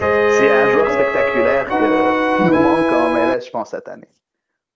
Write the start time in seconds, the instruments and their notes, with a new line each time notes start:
0.00 tuba G#3, trombone G#4, horn C5, trumpet D#5
0.82 tuba C#4, horn C#5, trumpet E5
1.69 tuba D#4, trombone F#4, horn B4, trumpet F#5
2.51 trombone E4, tuba E4, trumpet G#5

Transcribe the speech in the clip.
c'est un joueur spectaculaire que, qui nous manque en MLS, je pense, cette année.